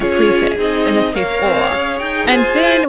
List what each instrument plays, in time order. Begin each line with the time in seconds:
0.00 cello C#4, viola F4, violin G#4 C#5
0.57 cello C4, viola D#4, violin D#5
1.13 cello A#3, viola A#4, violin C#5 F5
1.42 cello C4
1.68 cello C#4, viola G#4
1.99 cello D#4, violin G5
2.29 cello F4, violin C5 G#5